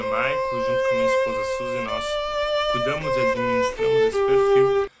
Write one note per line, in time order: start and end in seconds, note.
0.00 1.88 C5
1.88 3.00 D5
3.02 3.35 C5
3.35 3.73 B4
3.77 4.12 A4
4.12 4.88 G4